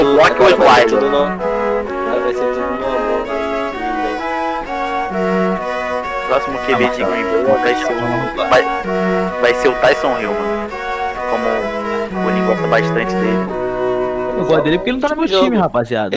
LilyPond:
<<
  \new Staff \with { instrumentName = "flute" } { \time 4/4 \tempo 4 = 129 cis''2 dis''4 e''4 | cis''4 dis''2 e''4 | fis''4 gis''4 fis''4 e''4 | dis''4 cis''4 dis''4 e''4 |
fis''4 gis''4 fis''4 e''4 | dis''2 e''4 fis''4 | dis''4 e''4 dis''4 cis''4~ | cis''4 b'2. | }
  \new Staff \with { instrumentName = "viola" } { \time 4/4 gis'4 a'2 gis'4 | fis'2 gis'4 cis''4~ | cis''8 b'4. cis''4 ais'4 | b'4 cis''4 b'4 ais'4 |
b'2 cis''4 ais'4 | b'2. cis''4 | b'4. ais'8 b'2 | ais'4 fis'2. | }
  \new Staff \with { instrumentName = "trombone" } { \time 4/4 e'2 fis'4 b4 | cis'4 b8 cis'8 dis'4 gis'4 | fis'4 e'4 cis'4 fis'4~ | fis'2. e'4 |
fis'4 e'4 cis'4 fis'4~ | fis'2 gis'4 fis'4~ | fis'4 e'4 fis'4 gis'4 | fis'8 e'8 dis'2. | }
  \new Staff \with { instrumentName = "cello" } { \time 4/4 cis'8 b8 a4 gis8 fis8 gis4 | ais4 b4 c'4 cis'4 | dis'4 e'4 ais4 fis4 | b4 ais4 b4 cis'4 |
dis'4 e'4 ais4 fis4 | b4 ais4 gis4 ais4 | b8 ais8 gis4 fis4 e4 | fis4 b,2. | }
>>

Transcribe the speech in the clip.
tudo. Brock Agora vai ser tudo no. Agora vai ser tudo no amor lá em Green Bay. Próximo QB Ah, de Green Bay vai ser o. Vai, vai ser o Tyson Hill, mano. Como o Boninho gosta bastante dele. Ele eu gosto dele porque ele não tá no meu o time, rapaziada.